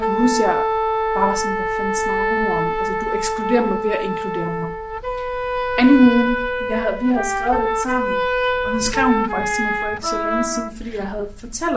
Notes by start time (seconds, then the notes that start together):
0.00 A4
5.03 B4
7.14 G4
7.50 A4
7.87 B4
8.93 A4
9.28 G#4
10.02 E4